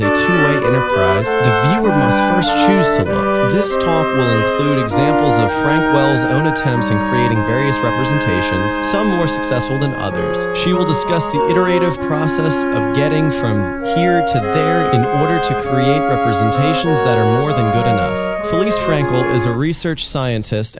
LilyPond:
<<
  \new Staff \with { instrumentName = "flute" } { \time 4/4 \tempo 4 = 98 d''4. e''8 fis''4 g''4 | f''8 e''8 d''4 dis''2 | f''4 g''2 ais''4 | gis''1~ |
gis''4. ais''2 gis''8~ | gis''2~ gis''8 f''4 fis''8~ | fis''4. f''2 fis''8~ | fis''8 f''4 dis''4. cis''4 | }
  \new Staff \with { instrumentName = "oboe" } { \time 4/4 a'4 b'4 c''4 b'4 | a'4 b'4 c''2 | ais'2. cis''4 | c''1~ |
c''8 cis''2.~ cis''8~ | cis''2.~ cis''8 dis''8~ | dis''8 c''4 cis''2~ cis''8~ | cis''2~ cis''8 c''8 gis'4 | }
  \new Staff \with { instrumentName = "clarinet" } { \time 4/4 fis'4. g'8 a'4 d'4~ | d'4 g'2 gis'4 | f'4 dis'2.~ | dis'1~ |
dis'8 gis'2 fis'4 f'8~ | f'2~ f'8 ais'4 gis'8~ | gis'2.~ gis'8 fis'8~ | fis'8 gis'8 ais'4 gis'8. fis'16 f'4 | }
  \new Staff \with { instrumentName = "bassoon" } { \time 4/4 d'8 cis'8 b4 a4 g4 | d4 g4 c'2 | d'4 dis'2 g4 | gis1~ |
gis8 f4 fis8 gis8 ais8 c'8 cis'8~ | cis'2.~ cis'8 c'8~ | c'8 gis4 cis'4. c'8 ais8~ | ais8 gis8 fis4 gis4 cis4 | }
>>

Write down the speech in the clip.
a two way enterprise. The viewer must first choose to look. This talk will include examples of Frankel's own attempts in creating various representations, some more successful than others. She will discuss the iterative process of getting from here to there in order to create representations that are more than good enough. Felice Frankel is a research scientist